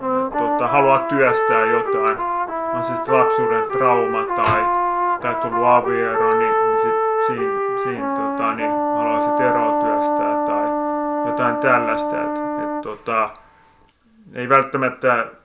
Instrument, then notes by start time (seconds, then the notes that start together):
trombone
0.00 C4
0.33 D4
0.63 E4
1.25 A4
1.85 G4
2.17 F4
2.47 E4
3.07 A4
3.69 G4
4.28 F4
5.20 E4
5.51 F4
5.83 G4
6.13 A4
7.37 G4
7.96 C#4
8.58 D4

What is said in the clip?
että tota, haluaa työstää jotain, on siis lapsuuden trauma tai, tai tullut aviero, niin, niin sit siinä, siinä tota, niin haluaisit eroa työstää tai jotain tällaista. Että, että, tota, ei välttämättä